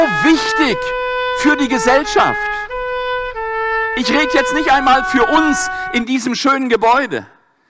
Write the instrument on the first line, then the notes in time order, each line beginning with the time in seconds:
oboe
0.00 G#4
0.34 A4
0.69 B4
1.69 A4
2.02 G#4
2.69 B4
3.34 A4
4.02 B4
4.72 F#4